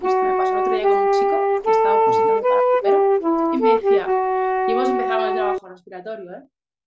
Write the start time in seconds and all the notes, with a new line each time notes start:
0.01 F#4
0.80 G4
1.64 A4
2.41 B4
2.81 G4
3.19 E4
3.59 A4
3.80 G4
4.01 F#4